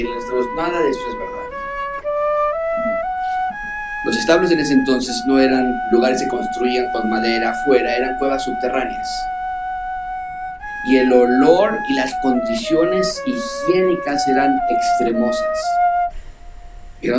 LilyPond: \new Staff \with { instrumentName = "flute" } { \time 4/4 \tempo 4 = 119 b'2. cis''4 | d''4 e''4 fis''4 gis''4~ | gis''2 fis''2~ | fis''1~ |
fis''1~ | fis''4 gis''4 fis''4 gis''4 | fis''8 e''8 dis''4 cis''2 | fis''4 f''4 dis''4 f''4 | }